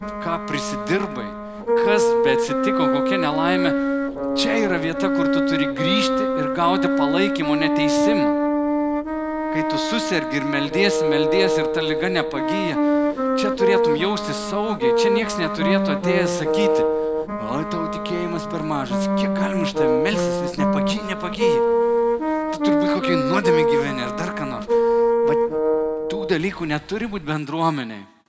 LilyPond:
\new Staff \with { instrumentName = "bassoon" } { \time 4/4 \tempo 4 = 73 gis2 ais4 c'4 | cis'4 cis4 cis'4 c'4 | cis'4 d'2 dis'4~ | dis'4 dis2 dis'8 d'8 |
c'8 ais8 gis4 ais8 gis8 g8 f8 | dis4 gis2 g4 | dis8 f8 g8 gis8 ais4 dis'8 d'8 | c'8 ais8 gis4 ais4 dis4 | }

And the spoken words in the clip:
ką prisidirbai, kas be atsitiko, kokia nelaimė, Čia yra vieta, kur tu turi grįžti ir gauti palaikymo neteisimą. Kai tu susirgi ir meldiesi, meldiesi ir ta lyga nepagyja, čia turėtum jausti saugiai, čia niekas neturėtų atėjęs sakyti, o tau tikėjimas per mažas, kiek galima iš tavęs melsis, vis nepagyja, nepagyja. Tai turbūt kokie nuodėmė gyveni ar dar ką nors. Va, tų dalykų neturi būti bendruomeniai.